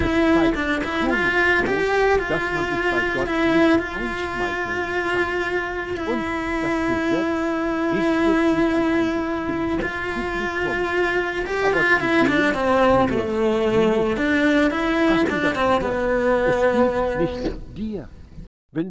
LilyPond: \new Staff \with { instrumentName = "cello" } { \time 4/4 \tempo 4 = 110 e'4 d'8 e'8 f'4 g'4 | f'2 e'4 f'4~ | f'2. e'4~ | e'1~ |
e'2 f'2~ | f'4 g'8 f'8 e'8 d'8 c'4 | a2 d'4 e'4 | d'8 c'8 b2. | }